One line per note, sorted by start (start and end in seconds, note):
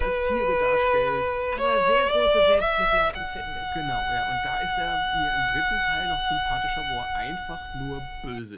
0.00 1.58 B4
1.58 2.09 C#5
2.09 2.60 D5
2.60 3.13 E5
3.14 8.39 F#5